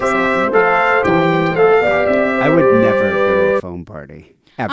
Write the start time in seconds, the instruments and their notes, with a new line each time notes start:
0.00 tuba C4, trombone G4, horn C5, trumpet E5
0.51 tuba A3, trombone A4, trumpet F5
1.01 tuba E3, trombone G4, trumpet G5
1.54 tuba A3, trombone A4, trumpet F5
1.80 tuba B3, trombone G4, horn D5
2.06 tuba C4, trumpet E5
2.35 horn C5
2.59 tuba G3, trumpet D5
3.12 horn B4